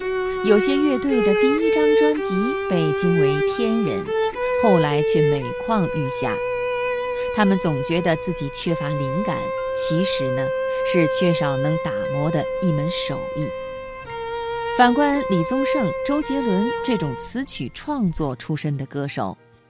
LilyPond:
\new Staff \with { instrumentName = "violin" } { \time 4/4 \tempo 4 = 111 fis'2 gis'4 a'4 | g'2.~ g'8 a'8 | b'4 a'4 b'2~ | b'1 |
c''1~ | c''1~ | c''2 ais'2 | c''2 ais'2 | }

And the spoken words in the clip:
有些乐队的第一张专辑被惊为天人，后来却每况愈下。他们总觉得自己缺乏灵感，其实呢是缺少能打磨的一门手艺。反观李宗盛、周杰伦这种词曲创作出身的歌手，